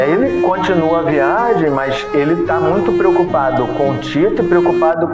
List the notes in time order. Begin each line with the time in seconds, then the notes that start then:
0.00 G4
0.25 F4
0.54 D#4
1.10 F4
1.37 G4
1.68 G#4
2.46 F#4
2.73 F4
3.27 D#4
4.37 F4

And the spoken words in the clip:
aí ele continua a viagem, mas ele está muito preocupado com Tito e preocupado